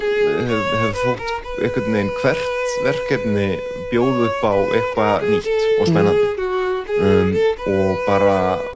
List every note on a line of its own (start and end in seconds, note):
0.00 0.46 G#4
0.48 0.93 C#5
0.93 1.16 B4
1.18 1.42 A#4
1.43 3.99 B4
3.99 4.47 C#5
4.51 4.95 B4
4.95 5.19 A#4
5.19 5.43 G#4
5.44 5.91 A4
5.92 6.37 G#4
6.37 6.84 F#4
6.87 7.32 G#4
7.32 7.56 A4
7.57 8.73 B4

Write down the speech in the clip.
hef, hef þótt einhvern veginn hvert verkefni bjóðu upp á eitthvað nýtt og spennandi um, og bara